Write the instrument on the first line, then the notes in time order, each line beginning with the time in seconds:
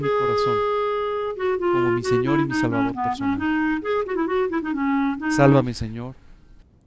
clarinet
0.00 G#4
1.36 F#4
1.58 F4
2.01 F#4
2.23 E4
2.47 D#4
2.68 C#4
2.93 B3
3.16 C#4
3.36 D#4
3.81 G#4
4.06 F#4
4.15 E4
4.26 F#4
4.49 E4
4.62 D#4
4.72 C#4
5.17 D#4